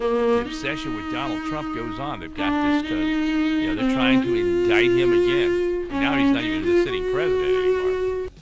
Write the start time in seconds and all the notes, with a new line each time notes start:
0.00 A#3
0.45 D#4
2.38 D4
2.83 D#4
3.77 C4
4.24 F4
5.90 C#4
6.38 D#4
6.64 F4
6.86 F#4